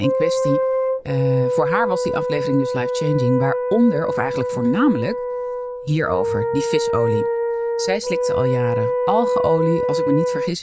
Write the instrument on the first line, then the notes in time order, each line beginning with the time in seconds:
horn
0.00 C5
1.05 B4
6.03 A#4
8.02 B4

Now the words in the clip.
in kwestie, uh, voor haar was die aflevering dus life-changing. Waaronder, of eigenlijk voornamelijk, hierover, die visolie. Zij slikte al jaren algeolie, als ik me niet vergis,